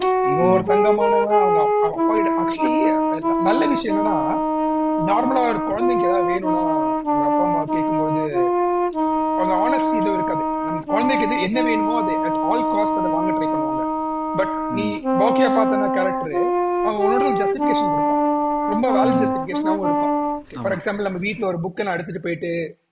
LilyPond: \new Staff \with { instrumentName = "saxophone" } { \time 4/4 \tempo 4 = 94 fis'4 gis'8 ais'8 gis'4 e'4 | dis'4 e'4 dis'2~ | dis'4 f'4 dis'4 d'4 | dis'4 f'4 dis'2~ |
dis'4 d'4 dis'2~ | dis'2.~ dis'8 c'8~ | c'4. f'4 g'4 d'8~ | d'4. c'4 d'16 dis'16 d'4 | }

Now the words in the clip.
இவன் ஒரு தங்கமானவன் அவங்க அப்பா கிட்ட ஆக்சுவலி நல்ல விஷயம் என்னன்னா நார்மலா ஒரு குழந்தைக்கு ஏதாவது வேணும்னா அவங்க அப்பா அம்மா கேட்கும்பொழுது அவங்க ஆனஸ்டி இதுவும் இருக்காது. நம்ம குழந்தைக்கு எது என்ன வேணுமோ அது அட் ஆல் காஸ்ட் அதை வாங்க ட்ரை பண்ணுவாங்க. பட் நீ பாக்கியா பார்த்தனா கேரக்டர் அவன் உன்னோட ஜஸ்டிஃபிகேஷன் கொடுப்பான். ரொம்ப வேலிட் ஜஸ்டிஃபிகேஷனாகவும் இருக்கும். ஃபார் எக்ஸாம்பிள் நம்ம வீட்டில் ஒரு புக்கை நான் எடுத்துட்டு போயிட்டு